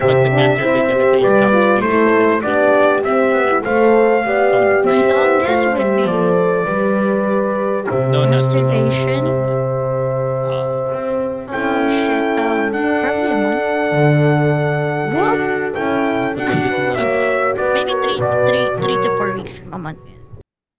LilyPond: <<
  \new Staff \with { instrumentName = "trumpet" } { \time 4/4 \tempo 4 = 99 e''2 d''4 c''4 | d''4 e''4 f''2 | e''4 f''8 e''8 d''2~ | d''4 e''2.~ |
e''2. g''4~ | g''4 fis''2.~ | fis''2 g''4 fis''4 | e''4 d''8 cis''8 d''4 cis''4 | }
  \new Staff \with { instrumentName = "horn" } { \time 4/4 g'4 c''4 b'4 a'4 | g'2 c''4 d''4 | c''2. b'4~ | b'4 c''2.~ |
c''2. a'4~ | a'1~ | a'2.~ a'8 b'8 | cis''4 b'8 ais'8 b'4 ais'4 | }
  \new Staff \with { instrumentName = "horn" } { \time 4/4 c'8 d'8 e'8 g'4 f'8 e'4 | d'4 c'8. e'16 a'4 g'4~ | g'4 f'8 g'8 a'4 g'4~ | g'1~ |
g'2. e'4~ | e'4 d'2.~ | d'4 fis'4 e'4 fis'4~ | fis'1 | }
  \new Staff \with { instrumentName = "double bass" } { \time 4/4 c4 c'4 g4 a4 | b4 c'8 b8 a4 b4 | c'8 b8 a8 g8 f4 g4~ | g4 c2.~ |
c2 c'4 cis'4~ | cis'4 d'2 d4~ | d4 d'4 cis'4 d'4 | ais4 b4 b,4 fis4 | }
>>